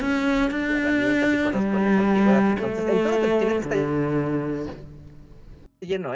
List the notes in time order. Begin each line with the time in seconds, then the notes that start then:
0.00 C#4
0.50 D4
1.53 G3
2.58 A3
3.63 D3